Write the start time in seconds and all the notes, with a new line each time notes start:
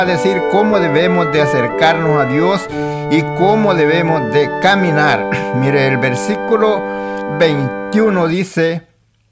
0.00 B3 D4 B4 F#5
0.36 A3
0.71 G3 E5
0.99 A3 C#4 A4
1.34 F#3 D4 D5
1.68 G3 B4 E5
2.01 A3 C#4 A4
2.68 D3 D4 F#5
4.05 F#3 A5
4.68 G3 B4 G5